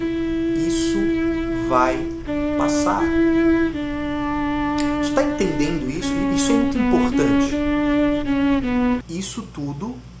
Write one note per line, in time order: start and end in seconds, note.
0.00 2.24 E4
2.26 2.99 D4
2.99 3.73 E4
3.73 5.98 D4
6.00 6.75 C#4
6.75 7.11 B3
7.11 7.49 C#4
7.50 8.25 D4
8.25 8.62 C#4
8.62 9.00 B3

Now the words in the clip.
isso vai passar. Você está entendendo isso? Isso é muito importante. isso tudo